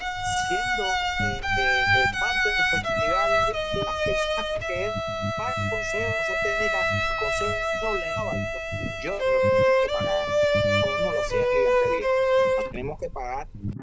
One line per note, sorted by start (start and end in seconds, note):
0.00 1.41 F#5
1.42 2.12 G5
2.12 2.83 F#5
2.83 3.53 E5
3.53 4.59 D#5
4.60 9.19 E5
9.19 9.88 C5
9.88 11.29 D5
11.29 12.00 B4
12.01 12.71 C5